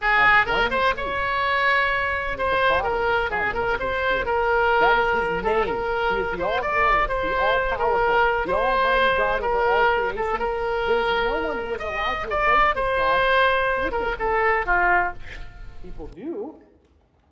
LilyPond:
\new Staff \with { instrumentName = "oboe" } { \time 4/4 \tempo 4 = 127 gis'4 ais'8 c''8 cis''2~ | cis''4 c''4 ais'4 gis'8 ais'8 | c''4 ais'2~ ais'8 a'8 | ais'4. c''8 d''4 c''4~ |
c''8 ais'4. c''2 | ais'4. a'8 ais'2~ | ais'4 dis''4 d''4 c''4~ | c''4. ais'8 a'4 f'4 | }